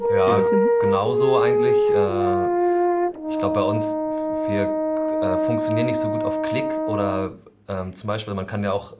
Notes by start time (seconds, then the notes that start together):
0.00 A#4
1.02 G#4
2.08 F4
3.13 D#4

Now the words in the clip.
Ja, genauso eigentlich. Äh, ich glaube, bei uns, wir äh, funktionieren nicht so gut auf Klick oder ähm, zum Beispiel, man kann ja auch,